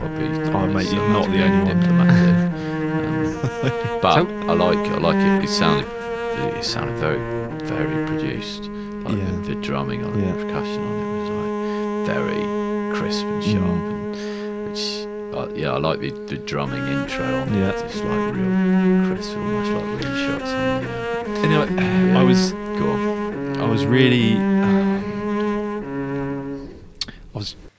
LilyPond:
\new Staff \with { instrumentName = "cello" } { \time 4/4 \tempo 4 = 72 dis4 gis8 g8 f4 dis4 | ais4 gis4 g8 gis8 ais4 | ais,4 dis4 gis2~ | gis1~ |
gis1 | cis'8 c'8 ais8 gis8 fis4 gis4 | cis'8 c'8 ais8 gis8 fis4 gis4 | cis4 g4 gis4 cis4 | }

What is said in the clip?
I'll be Oh, mate, you're not the only one. Diplomatic, um, but So- I like I like it. It sounded it sounded very very produced. Like Yeah. the, the drumming on it, Yeah. the percussion on it was like very crisp and sharp, Mm. and which uh, yeah, I like the, the drumming intro on it. Yeah. just like real crisp, almost like rim shots on the. Um, You know, Yeah. I was go on. I was really, um, I was,